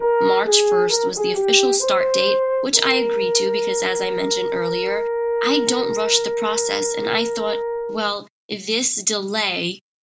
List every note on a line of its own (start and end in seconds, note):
0.00 0.44 A#4
0.44 0.89 G#4
0.89 1.12 A#4
1.15 1.34 G#4
1.34 1.80 G4
1.80 2.70 C5
2.73 8.17 A#4